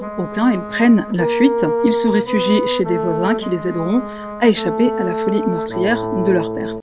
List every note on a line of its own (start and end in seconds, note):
0.00 1.13 G#3
1.17 2.25 A#3
2.25 2.81 B3
2.84 3.40 A3
3.40 4.53 G#3
4.55 5.68 A3
5.68 6.80 A2